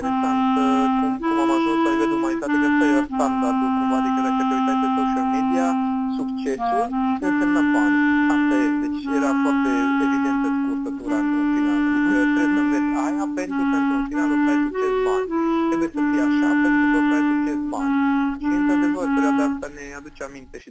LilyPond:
\new Staff \with { instrumentName = "clarinet" } { \time 4/4 \tempo 4 = 98 c'2 e'2 | d'4 c'2.~ | c'2~ c'8. ais8 c'8 d'16~ | d'2~ d'8. cis'4~ cis'16~ |
cis'2 d'2~ | d'2 cis'4 d'4 | fis'4 e'4 d'2~ | d'4 cis'4 d'4 cis'4 | }